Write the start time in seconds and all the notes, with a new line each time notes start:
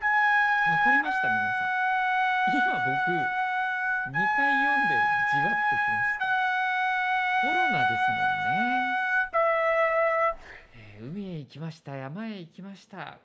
0.00 G#5
1.04 F#5
4.13 G#5
6.19 F#5
9.32 E5